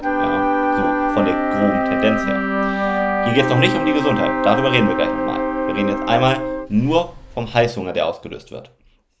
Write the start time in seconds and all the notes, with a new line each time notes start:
0.00 B3 D4 G4 G5
1.13 C4 D#5
1.69 C4
2.22 G3 D5
2.81 B3
3.32 C4 D#4 C5